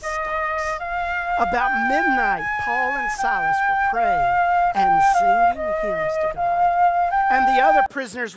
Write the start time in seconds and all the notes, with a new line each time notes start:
0.01 D#5
0.79 F5
1.58 G5
2.36 G#5
3.17 G5
3.94 F5
4.75 G5
5.14 F5
5.54 D#5
6.35 F5
7.11 G5